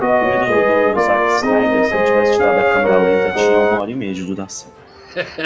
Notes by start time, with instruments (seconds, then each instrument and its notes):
0.00 tuba B3, trombone F#4, trumpet D#5, horn D#5
0.21 horn C#5
0.47 tuba G#3, trombone G#4, horn B4
0.94 tuba A#3, trombone F4, horn A#4, trumpet D5
1.41 tuba C4, trombone D#4, horn G#4, trumpet D#5
1.68 horn A#4
1.90 tuba G#3, trombone G#4, horn C5
2.38 tuba C#4, horn C#5, trumpet F5
2.83 tuba F#3, trombone A#4, trumpet F#5
3.34 tuba G#3, trombone D#4, horn C5